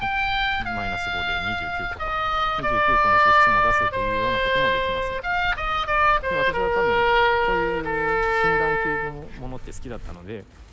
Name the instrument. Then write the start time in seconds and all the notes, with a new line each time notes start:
oboe
0.00 G5
0.64 F5
1.99 D#5
2.62 D5
3.91 C5
5.23 F5
5.56 D#5
5.86 D5
6.22 C5
6.52 A#4
7.84 A4